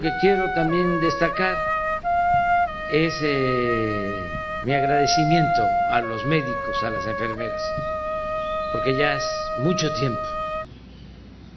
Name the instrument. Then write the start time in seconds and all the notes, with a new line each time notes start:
flute
0.02 F#5
0.68 C#5
1.32 D#5
2.03 F5
2.66 D#5
4.68 F5
6.02 C#5
7.36 D#5